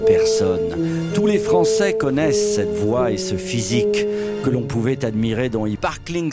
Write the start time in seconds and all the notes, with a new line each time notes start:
0.00 A3
0.73 E3
1.10 G#3
1.44 A3
2.20 G#3
2.96 F#3
3.70 G#3
4.42 C#3